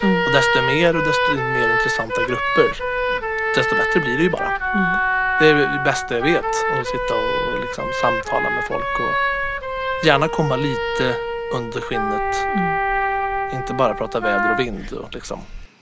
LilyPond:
\new Staff \with { instrumentName = "oboe" } { \time 4/4 \tempo 4 = 131 ais'2 b'4 a'4~ | a'8 b'8 cis''4 b'4 a'4~ | a'4. g'8 fis'2~ | fis'4. g'8 a'4 b'4~ |
b'4 c''4 gis'4 cis''4~ | cis''4 c''4 ais'2~ | ais'2 g'2~ | g'2. f'4 | }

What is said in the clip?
Och desto mer och desto mer intressanta grupper, desto bättre blir det ju bara. Det är det bästa jag vet, att sitta och liksom samtala med folk och gärna komma lite under skinnet. Inte bara prata väder och vind. Och liksom.